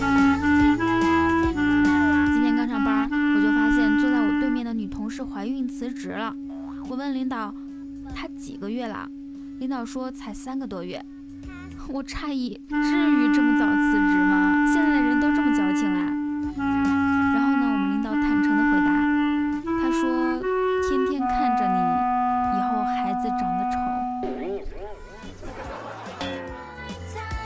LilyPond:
\new Staff \with { instrumentName = "clarinet" } { \time 4/4 \tempo 4 = 78 cis'8 d'8 e'4 d'4. cis'8 | d'2 cis'2~ | cis'1~ | cis'1~ |
cis'8 d'2.~ d'8~ | d'4. cis'2 d'8~ | d'4. e'4 fis'4 b8~ | b1 | }